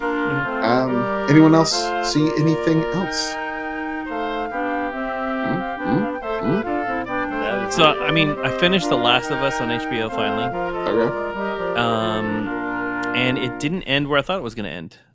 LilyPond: <<
  \new Staff \with { instrumentName = "flute" } { \time 4/4 \tempo 4 = 140 ais'4 c''4 d''4 dis''4 | f''4 d''2 g''4~ | g''4. f''2 e''8~ | e''4 f''8 g''8 f''16 g''16 e''4 f''8~ |
f''8 g''2 d''4 dis''8~ | dis''8 f''4 g''2 f''8~ | f''4 dis''8 d''4 dis''8 d''8 c''8~ | c''8 ais'2.~ ais'8 | }
  \new Staff \with { instrumentName = "oboe" } { \time 4/4 f'2 ais'2 | c''4 ais'2.~ | ais'4. c''4 g'4.~ | g'2~ g'8 c''8 b'8 a'8~ |
a'8 d''8 c''8 b'8 c''8 d''4 c''8~ | c''8 ais'2. c''8~ | c''8 ais'8 a'8 ais'2~ ais'8 | a'4 f'2. | }
  \new Staff \with { instrumentName = "clarinet" } { \time 4/4 d'4 c'4 g'2 | f'2. dis'4~ | dis'2~ dis'8 d'4 c'8~ | c'4. d'4 a'8 g'8 f'8 |
e'8 d'4 g'2~ g'8~ | g'8 f'4 dis'2 c'8~ | c'8 f'2 g'4. | f'16 dis'16 d'2.~ d'8 | }
  \new Staff \with { instrumentName = "bassoon" } { \time 4/4 ais4 a4 g2 | a4 ais2 dis'4~ | dis'4. a4 b4 c'8~ | c'4. b4 a4 d'8 |
c'8 b8 a8 g8 a8 b8 g8 c'8~ | c'8 d'4 dis'2 a8~ | a8 f4 ais8 gis8 g8 f8 dis8 | f4 ais,2. | }
>>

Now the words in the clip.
Mhm. Um, anyone else see anything else? Mm, mm, mm. That was So it. I mean, I finished The Last of Us on HBO finally, Okay. um, and it didn't end where I thought it was going to end.